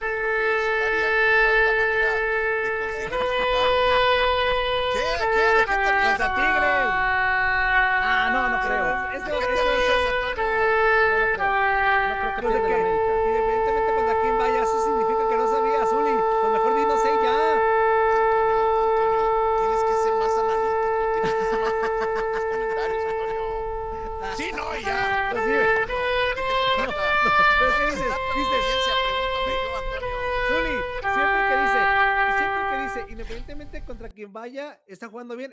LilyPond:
\new Staff \with { instrumentName = "oboe" } { \time 4/4 \tempo 4 = 58 a'2. b'4~ | b'4 a'8 g'8 fis'2~ | fis'4 b'4 a'4 g'4 | a'1~ |
a'1~ | a'1 | g'8 a'8 b'8 c''8 d''4 c''4~ | c''4 b'4 g'2 | }